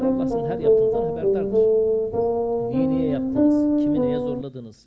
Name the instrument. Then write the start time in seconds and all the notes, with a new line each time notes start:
tuba
0.00 C4
0.30 A#3
0.62 A3
0.92 A#3
1.21 G3
1.51 A3
2.13 A#3
2.72 C4
3.35 D4
3.95 B3